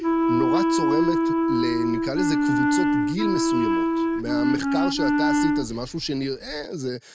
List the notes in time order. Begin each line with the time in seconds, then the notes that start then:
0.00 E4
2.12 D4
3.15 E4
4.24 D4
4.57 C#4
4.94 D4